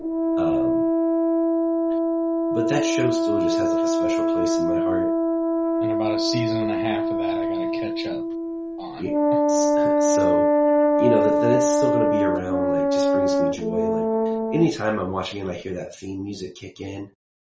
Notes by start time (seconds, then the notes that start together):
0.00 E4
9.04 D4
12.43 C#4
13.57 A3